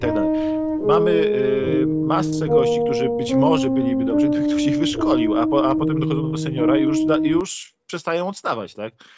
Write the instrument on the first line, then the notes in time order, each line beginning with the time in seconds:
tuba
0.02 D#4
0.80 G#3
1.63 D#3
2.47 A#3
3.28 C4
4.09 D4
4.98 D#4
5.77 D#3
6.56 D#4